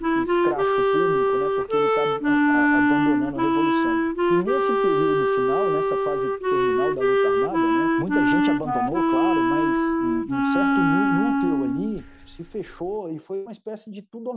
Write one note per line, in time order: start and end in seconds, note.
0.00 0.25 E4
0.25 0.53 F4
0.55 1.66 G4
1.68 2.20 A4
2.20 3.31 D4
3.35 4.15 E4
4.15 4.42 F4
4.44 6.38 G4
6.40 6.95 F#4
6.96 7.49 G4
7.49 8.05 E4
8.05 8.61 D4
8.62 8.89 B3
8.91 10.27 E4
10.27 11.93 C#4